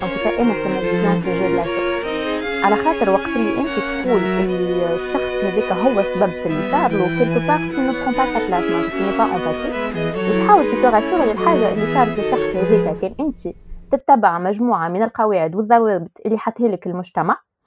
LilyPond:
<<
  \new Staff \with { instrumentName = "violin" } { \time 4/4 \tempo 4 = 148 cis''4 c''2 ais'4 | cis''4 dis''4 f''4 gis''4~ | gis''4 fis''4 e''4 dis''4~ | dis''1 |
e''4 g''4 gis''4 fis''4~ | fis''4 e''2 dis''4 | e''8 dis''8 cis''4 b'4 cis''4 | dis''4 e''4 dis''8 cis''8 b'4 | }
  \new Staff \with { instrumentName = "violin" } { \time 4/4 c''8 ais'4. a'4 f'4 | ais'4. gis'2~ gis'8 | cis''2 ais'4 b'4~ | b'1~ |
b'2.~ b'8 cis''8 | b'8 a'8 gis'4 fis'2 | b'8 gis'8 a'4 gis'8 fis'8 e'4 | fis'4 gis'4 a'4 gis'4 | }
  \new Staff \with { instrumentName = "viola" } { \time 4/4 cis'8 f'8 fis'8 c'8 f'8 dis'8 cis'4 | f'4 dis'4 cis'2 | e'4 cis'4 fis'2~ | fis'1 |
b4 e'2. | dis'4 e'4 cis'4 b4~ | b4 fis'8 e'8 dis'4 cis'8 b8 | a4 b4 fis4 gis4 | }
  \new Staff \with { instrumentName = "cello" } { \time 4/4 ais4 dis4 f4 ais,4 | ais4 c'4 cis'2~ | cis'4 ais4 fis4 b4~ | b1 |
g8 fis8 e2 b4~ | b4 cis'4 ais4 b8 ais8 | gis8 e8 fis4 gis4 a8 gis8 | fis4 e4 dis4 f4 | }
>>